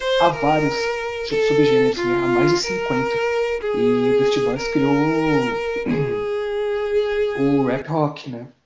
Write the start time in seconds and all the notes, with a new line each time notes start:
0.00 C5
0.31 A#4
1.30 A4
1.96 F4
2.62 A#4
3.61 G#4
4.56 A#4
5.89 G#4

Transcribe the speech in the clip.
há vários subgêneros, né? Há mais de 50. E o Beast Boys criou o, o rap rock, né?